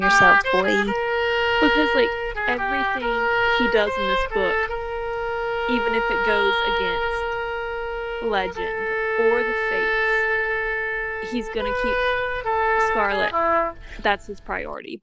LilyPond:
\new Staff \with { instrumentName = "oboe" } { \time 4/4 \tempo 4 = 140 g'4 c''8 gis'8 ais'2~ | ais'4. gis'8 g'4 ais'4~ | ais'4 c''4 a'4 ais'4~ | ais'1~ |
ais'1 | a'1~ | a'2. b'4~ | b'4 a'4. gis'8 e'4 | }